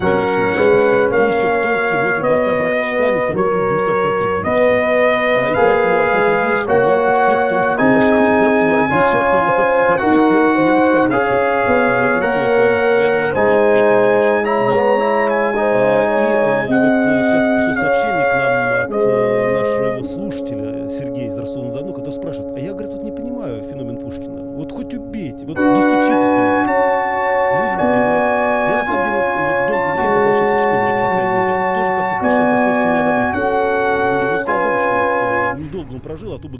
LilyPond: <<
  \new Staff \with { instrumentName = "trumpet" } { \time 4/4 \tempo 4 = 54 fis''4 f''4 dis''4 cis''4 | dis''4 f''4 fis''4 gis''4~ | gis''4 fis''4 f''4 fis''4 | gis''4 ais''8. gis''4~ gis''16 fis''4 |
f''4 dis''4 f''2~ | f''2. fis''8 gis''8 | a''4 gis''4.~ gis''16 a''4~ a''16~ | a''4 gis''4 fis''4 gis''4 | }
  \new Staff \with { instrumentName = "horn" } { \time 4/4 ais'8 b'8 cis''4. b'8 ais'4 | b'2 cis''4 gis'4 | cis''8 c''8 ais'8 c''8 cis''2 | c''4 cis''4 c''8 cis''8 dis''4 |
cis''4 c''4 cis''2~ | cis''2. b'4 | cis''4 d''4 cis''2~ | cis''4 d''4 a'4 b'4 | }
  \new Staff \with { instrumentName = "trombone" } { \time 4/4 cis'4. fis'2~ fis'8~ | fis'4 gis'4 fis'4 dis'4 | f'4 fis'4 gis'4 ais'4 | dis'4 e'16 b16 e'8 dis'4 gis'4~ |
gis'1~ | gis'2. fis'4~ | fis'2 f'4 fis'4~ | fis'2. f'4 | }
  \new Staff \with { instrumentName = "tuba" } { \time 4/4 fis8 gis8 ais4 b4 fis4 | b4 ais8 gis8 ais4 c'4 | cis'4 dis'4 cis'8 b8 ais4 | gis2. c'4 |
cis'4 gis4 cis'2~ | cis'2. d'4 | cis'4 b4 cis'4 gis4 | fis4 b4 cis'2 | }
>>